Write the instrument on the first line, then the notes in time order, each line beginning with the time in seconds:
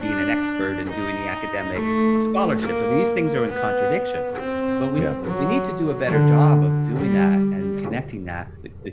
double bass
0.00 D4
0.88 D#4
1.76 A3
2.64 A#3
3.50 B3
4.38 C4
5.26 F#3
6.11 D3
6.98 G3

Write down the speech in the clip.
being an expert and doing the academic scholarship. I mean, these things are in contradiction. But we, yeah. we need to do a better job of doing that and connecting that. The, the,